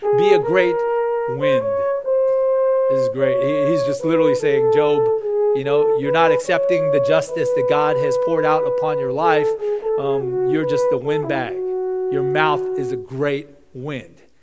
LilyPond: \new Staff \with { instrumentName = "horn" } { \time 4/4 \tempo 4 = 147 gis'4 ais'2~ ais'8 c''8 | cis''4 c''2~ c''8. cis''16~ | cis''4.~ cis''16 b'4 a'4~ a'16~ | a'8. gis'4 a'4 b'4 cis''16~ |
cis''4.~ cis''16 b'2~ b'16~ | b'2~ b'8 a'4 gis'8 | a'8 gis'8 fis'4 b'4 a'8 e'8 | fis'1 | }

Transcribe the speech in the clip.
be a great wind? This is great. He's just literally saying, Job, you know, you're not accepting the justice that God has poured out upon your life. Um, you're just the windbag. Your mouth is a great wind.